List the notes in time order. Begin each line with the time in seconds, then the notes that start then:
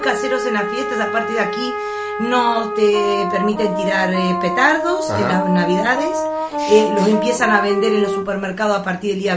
0.00 G#4
2.92 F4
3.55 D#4
4.13 F4
4.71 D#4
5.29 D4
5.94 D#4
6.50 D4
7.09 D#4
7.40 F4
7.68 G4